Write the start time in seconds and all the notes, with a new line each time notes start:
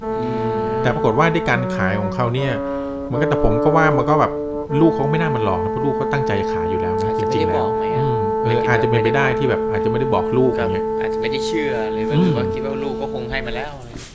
0.00 A3
1.53 F#3
2.36 C#3
3.10 D3
4.68 A3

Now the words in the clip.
อืมแต่ปรากฏว่าด้วยการขายของเขาเนี่ยมันก็แต่ผมก็ว่ามันก็แบบลูกเขาไม่น่ามันหลอกนะเพราะลูกเขาตั้งใจขายอยู่แล้วนะอาจจจะไม่ริงได้ๆแล้บวอกไหมอะอืมเอไม่อถึงอาจจะเป็นไปได้ไม่ได้บอกที่แบบอาจจะไม่ได้บอกลูกคอรับย่างเงี้ยอาจจะไม่ได้เชื่อเลยว่าอืมหรือว่าคิดว่าลูกก็คงให้มาแล้วอะไร